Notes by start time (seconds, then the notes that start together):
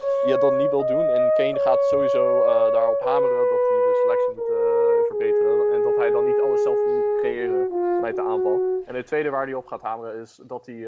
0.00 C#5
0.78 D#5
1.53 C#5
3.02 B4
4.37 A#4
5.10 G#4
7.36 F#4
7.70 F4
8.10 F#4